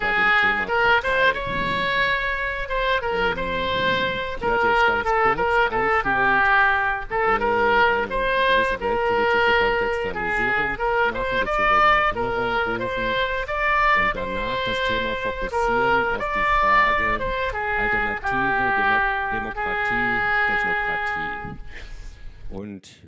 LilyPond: \new Staff \with { instrumentName = "oboe" } { \time 4/4 \tempo 4 = 89 gis'4 ais'8 c''8 cis''2 | c''8 ais'8 c''4. ais'4 a'8 | ais'8 a'8 g'4. a'8 ais'4 | c''4 ais'2 gis'4 |
ais'8 c''8 d''4 ais'4 c''4 | d''4 c''2 ais'4 | d''4. c''8 gis'4 g'4~ | g'4 gis'2. | }